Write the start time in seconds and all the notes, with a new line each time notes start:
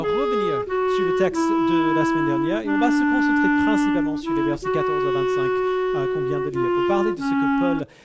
0.00 G#4
0.66 F#4
1.30 E4
2.63 D4
4.22 E4
4.62 F#4
6.52 F4
7.16 C#4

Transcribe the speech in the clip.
revenir sur le texte de la semaine dernière et on va se concentrer principalement sur les versets 14 à 25 euh, qu'on vient de lire pour parler de ce que Paul